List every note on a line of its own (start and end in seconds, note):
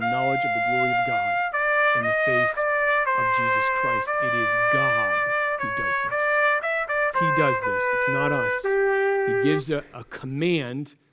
0.00 1.52 F5
1.52 2.02 D5
2.02 2.53 D#5
2.56 3.05 D5
3.05 4.06 C5
4.06 5.58 D5
5.58 6.09 C#5
6.10 6.61 D5
6.62 6.87 E5
6.88 7.13 D5
7.14 7.62 C5
7.62 8.63 B4
8.63 9.65 G4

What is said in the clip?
knowledge of the glory of God in the face of Jesus Christ. It is God who does this. He does this, it's not us. He gives a, a command.